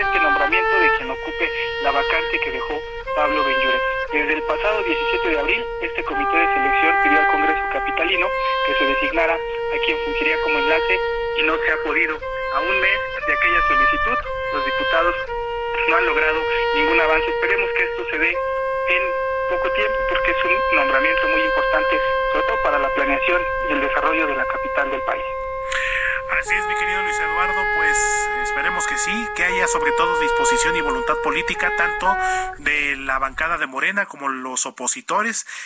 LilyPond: \new Staff \with { instrumentName = "oboe" } { \time 4/4 \tempo 4 = 59 g'8 a'8 ais'2 c''4 | ais'2 g'2 | c''4 ais'2. | c''4 d''4 c''4 ais'4~ |
ais'2 c''2~ | c''1~ | c''2 gis'2~ | gis'4 ais'2 gis'8 fis'8 | }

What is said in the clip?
este nombramiento de quien ocupe la vacante que dejó Pablo Benjuret. Desde el pasado 17 de abril, este comité de selección pidió al Congreso Capitalino que se designara a quien fungiría como enlace y no se ha podido. A un mes de aquella solicitud, los diputados no han logrado ningún avance. Esperemos que esto se dé en poco tiempo porque es un nombramiento muy importante, sobre todo para la planeación y el desarrollo de la capital del país. Así es, mi querido Luis Eduardo, pues esperemos que sí, que haya sobre todo disposición y voluntad política tanto de la bancada de Morena como los opositores.